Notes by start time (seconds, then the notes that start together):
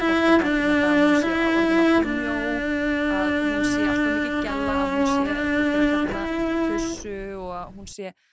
0.00 E4
0.42 D4
1.22 E4
2.03 D4
4.47 C#4
5.26 D4
6.11 E4